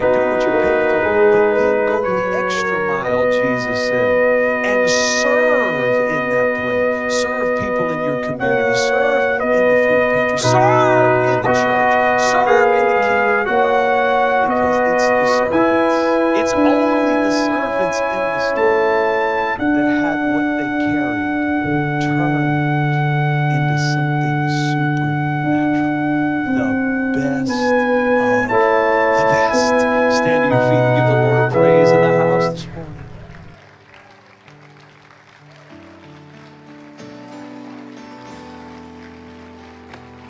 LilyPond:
<<
  \new Staff \with { instrumentName = "trumpet" } { \time 4/4 \tempo 4 = 59 b'2 cis''4 dis''4~ | dis''1~ | dis''16 fis''4 dis''4 b'4 dis''8.~ | dis''16 f''4 fis''4 dis''4 gis''8.~ |
gis''2~ gis''16 a''4 fis''8.~ | fis''1~ | fis''2. gis''4 | a''4 gis''4 fis''4 e''4 | }
  \new Staff \with { instrumentName = "horn" } { \time 4/4 fis'4 gis'8 b'4 ais'8 b'4~ | b'1~ | b'16 cis''4 b'4 fis'4 b'8.~ | b'4~ b'16 cis''4 b'4.~ b'16~ |
b'4~ b'16 cis''2 a'8.~ | a'1~ | a'2. b'4 | cis''4 b'4. a'8 gis'4 | }
  \new Staff \with { instrumentName = "trombone" } { \time 4/4 dis'2 fis'2~ | fis'1~ | fis'2~ fis'16 dis'4 fis'8.~ | fis'16 gis'4 fis'2 e'8.~ |
e'2.~ e'16 d'8.~ | d'1~ | d'1 | e'2 dis'4 b4 | }
  \new Staff \with { instrumentName = "tuba" } { \time 4/4 b8 ais8 gis4 fis4 b4~ | b1~ | b16 ais4 b4 b,4 b8.~ | b16 ais8 gis8 ais4 b4 e'8.~ |
e'16 d'4 cis'4 a4 d'8.~ | d'4~ d'16 d2~ d8.~ | d4 d'4 c'4 b4 | a4 b4 b,4 e4 | }
>>